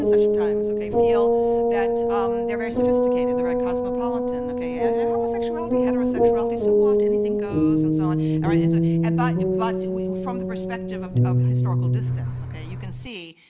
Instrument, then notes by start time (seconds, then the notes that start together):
tuba
0.00 G#3
0.92 A#3
2.75 B3
4.79 A#3
5.69 B3
6.17 A#3
6.59 G#3
7.52 D#3
8.44 E3
9.34 F#3
11.14 B2